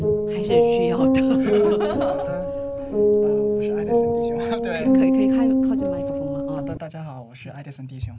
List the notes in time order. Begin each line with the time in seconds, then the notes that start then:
0.00 G#3
0.49 A#3
0.97 C4
1.45 G#3
1.94 C#4
2.92 G#3
3.88 A#3
4.83 C4
5.78 C#4